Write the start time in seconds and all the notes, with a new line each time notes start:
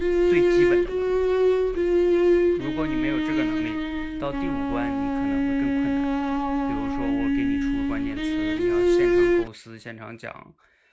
0.00 F4
0.88 F#4
1.75 F4
2.59 D#4
4.31 C#4
8.16 D#4
8.58 F4